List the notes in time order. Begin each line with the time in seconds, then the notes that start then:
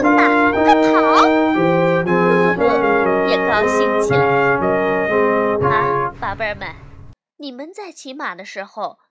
0.00 D4 F4 A#4 F5
0.53 D#4 G5
1.54 E3 G4 C5
2.04 F3 C4 G#4 G#5
2.55 A#3 C#4 A#4 F5
2.69 F#5
2.80 G#3 F5
3.02 F#3 D#5
3.55 G#3 C4 G#4
4.07 C#3 C#4 F5
4.59 F#3 A#4 D#5
5.08 G#3 C4 G#4
5.60 C#3 F4 C#5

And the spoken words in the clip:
娜，快跑！露露也高兴起来。好，宝贝儿们，你们在骑马的时候。